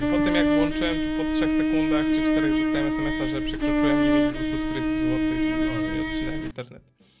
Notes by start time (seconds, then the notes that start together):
0.00 D4
0.70 D#4
3.60 D4
4.33 D#4